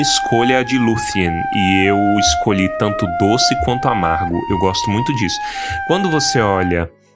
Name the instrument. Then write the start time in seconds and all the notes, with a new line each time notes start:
flute
0.00 G5
0.62 G#5
1.24 G5
1.84 F5
2.47 D#5
3.05 F5
3.68 G5
4.32 A#5
5.21 G#5
5.53 G5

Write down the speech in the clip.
escolha é a de Luthien e eu escolhi tanto doce quanto amargo. Eu gosto muito disso. Quando você olha